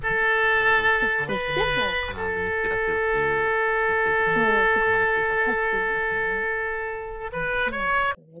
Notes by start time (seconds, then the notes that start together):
0.03 A4
1.28 B4
2.16 A4
7.32 B4
7.71 C#5